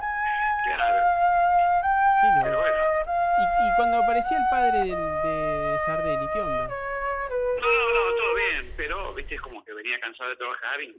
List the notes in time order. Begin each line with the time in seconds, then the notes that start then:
0.00 G#5
0.78 F5
1.82 G5
2.42 D#5
3.05 F5
4.23 F#5
4.88 D#5
6.68 C#5
7.29 B4
7.62 A#4